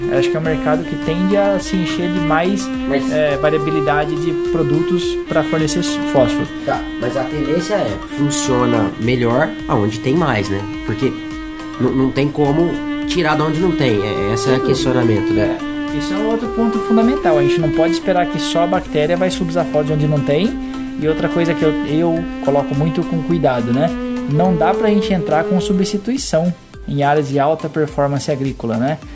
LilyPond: \new Staff \with { instrumentName = "viola" } { \time 4/4 \tempo 4 = 74 f'8 c'8 d'4 dis'8 d'8 c'4 | g'4 f'4. dis'8 d'4 | dis'2 d'4 dis'4~ | dis'2.~ dis'16 d'8.~ |
d'16 dis'4 g'4 e'4 d'8.~ | d'16 g'4 f'8 e'8 d'4 c'8.~ | c'2 d'4 c'4~ | c'4 b4 a4 gis4 | }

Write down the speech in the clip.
Acho que é um mercado que tende a se encher de mais mas... é, variabilidade de produtos para fornecer fósforo. Tá, mas a tendência é, funciona melhor aonde tem mais, né? Porque não tem como tirar de onde não tem. É, esse é o questionamento, né? É. Isso é outro ponto fundamental. A gente não pode esperar que só a bactéria vai subir de onde não tem. E outra coisa que eu, eu coloco muito com cuidado, né? Não dá pra gente entrar com substituição em áreas de alta performance agrícola, né?